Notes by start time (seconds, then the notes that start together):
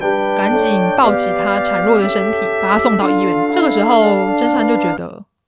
0.00 G3 D4 B4 G5
0.50 A3 C#5
1.01 B3 G4 D5 F5
1.99 C#4 A4 E5
2.99 D4 F4 F5
3.49 E4
4.00 D4
4.51 B4